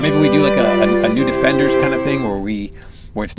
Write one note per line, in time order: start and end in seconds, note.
0.00 1.18 G3
0.00 0.56 G4
0.00 1.16 B4
0.00 1.15 D5
0.56 1.13 F4
1.16 2.33 C3
1.16 2.31 E4
1.16 2.32 G4
1.16 2.31 C5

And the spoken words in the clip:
maybe we do like a, a, a new Defenders kind of thing where we, where it's